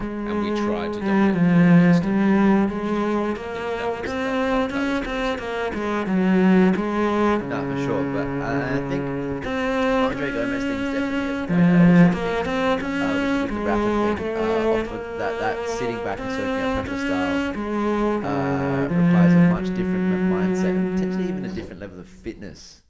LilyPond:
\new Staff \with { instrumentName = "cello" } { \time 4/4 \tempo 4 = 89 gis4. g8 f4 g4 | gis4 ais4 c'4 cis'8 c'8 | ais8 gis8 fis4 gis4 cis4~ | cis2 c'4 cis'4~ |
cis'4 f4 ais8 c'8 cis'4 | gis4 a4 ais2 | c'4 cis'4 gis4 cis4 | f4 fis2. | }